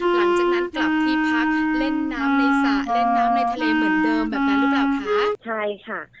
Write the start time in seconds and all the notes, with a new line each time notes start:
0.00 F4
0.73 D#4
2.16 C#4
2.85 A#3
3.56 D#4
4.31 C#4
5.03 G#4